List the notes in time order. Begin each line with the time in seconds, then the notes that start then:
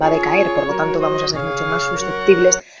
0.00 C#4 F4 G#4 C#5
0.66 F#3 F#4 A#4
0.97 C5 D#5
1.32 C#3 G#4 C#5 F5
1.93 F#3 A#4
2.00 F#5